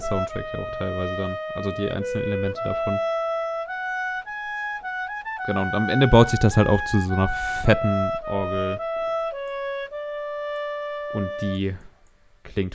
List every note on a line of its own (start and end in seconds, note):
0.00 0.28 E5
0.28 1.98 D#5
1.98 2.54 B4
2.54 3.66 E5
3.66 4.23 F#5
4.25 4.81 G#5
4.81 5.08 F#5
5.08 5.22 G#5
5.24 5.37 A5
5.37 6.50 F#5
6.50 7.07 G#5
7.08 7.64 F#5
7.64 8.20 E5
8.21 8.77 D#5
8.77 9.32 E5
9.32 9.89 C#5
9.90 11.60 D5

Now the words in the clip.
Soundtrack ja auch teilweise dann. Also die einzelnen Elemente davon. Genau, und am Ende baut sich das halt auf zu so einer fetten Orgel. Und die klingt